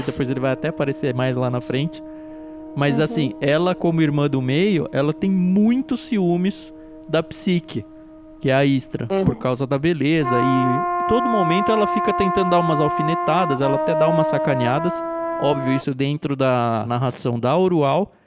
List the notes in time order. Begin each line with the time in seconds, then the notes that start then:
0.00 D#4
10.20 F4
13.61 D#4
14.74 E4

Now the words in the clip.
E depois ele vai até aparecer mais lá na frente. Mas uhum. assim, ela como irmã do meio, ela tem muitos ciúmes da psique, que é a Istra, uhum. por causa da beleza. E todo momento ela fica tentando dar umas alfinetadas, ela até dá umas sacaneadas. Óbvio, isso dentro da narração da Orual.